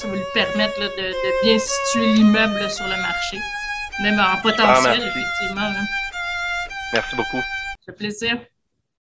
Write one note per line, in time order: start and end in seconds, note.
0.00 1.10 C#5
1.11 1.67 C5
1.67 2.19 C#5
2.19 2.74 D#5
2.76 3.32 F5
3.34 3.89 G#5
3.92 4.42 G5
4.42 4.98 E5
4.99 5.55 F5
5.55 6.11 G5
6.12 6.68 F5
6.69 7.75 G5